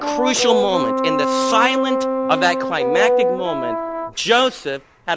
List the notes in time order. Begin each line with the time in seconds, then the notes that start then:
0.00 D4
0.35 B3
0.68 C4
2.75 B3
3.43 E4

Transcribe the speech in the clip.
crucial moment, in the silent of that climactic moment, Joseph had